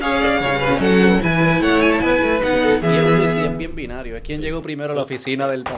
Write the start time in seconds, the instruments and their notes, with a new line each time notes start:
0.00 cello C#4, viola G#4, violin C#5 F5
0.20 violin D5
0.40 cello C#3, viola C#4, violin C#5
0.59 violin B4
0.79 cello F#3, violin A4 F#5
1.21 cello E3, viola E4, violin B4 G#5
1.60 cello A3, violin C#5 F#5
1.81 violin G#5
1.91 violin A5
1.99 cello B3, violin B4 G#5
2.21 cello A3
2.40 cello B3, viola D#4, violin F#5
2.62 violin A4
2.80 cello E3, viola B3, violin G#4 E5